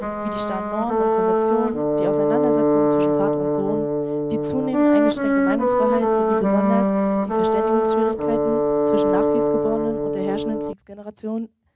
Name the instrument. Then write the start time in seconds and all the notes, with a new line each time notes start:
bassoon
0.00 G#3
0.88 A3
1.73 D3
4.71 D4
5.14 C#4
5.58 B3
6.00 A3
6.41 G3
7.28 A3
8.17 D3